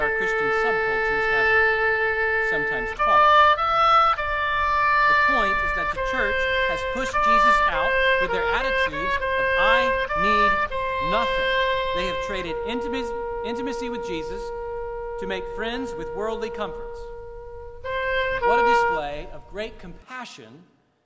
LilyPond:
\new Staff \with { instrumentName = "oboe" } { \time 4/4 \tempo 4 = 101 a'1~ | a'4 d''4 e''4 d''4~ | d''2 c''2 | d''4 c''4 ais'8 c''8 cis''8 c''8~ |
c''4 d''4 c''2~ | c''4 ais'2.~ | ais'1~ | ais'2 c''4 ais'4 | }